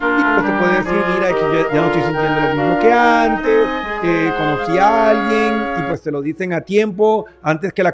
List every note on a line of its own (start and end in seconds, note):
0.00 0.22 A#3
0.00 0.63 D4
0.00 0.43 F4
0.00 0.84 A#4
0.23 0.42 A3
0.42 0.84 G3
0.42 0.84 G4
0.66 0.86 D#4
0.84 1.26 F3
0.84 1.27 F4
0.84 1.26 G#4
0.84 1.27 D5
1.27 1.70 D#3
1.27 1.70 G4
1.27 3.36 A#4
1.27 1.69 D#5
1.69 2.12 D3
1.69 2.13 F4
1.69 2.11 F5
2.12 2.55 D#3
2.12 2.54 D#4
2.12 2.55 G5
2.54 2.97 D4
2.54 2.75 F#4
2.54 2.96 F5
2.76 2.97 F4
2.96 3.82 D#4
2.96 3.40 D#4
2.96 3.38 G5
3.36 4.00 D#5
3.42 3.82 C4
3.42 4.23 G#5
3.82 4.67 G#3
3.82 5.94 G#4
4.04 4.67 C5
4.23 4.55 F#5
4.57 5.94 F5
4.67 5.94 C#4
4.67 5.94 C#5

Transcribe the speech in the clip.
Y pues te puede decir, mira, que yo ya no estoy sintiendo lo mismo que antes, eh, conocí a alguien y pues te lo dicen a tiempo antes que la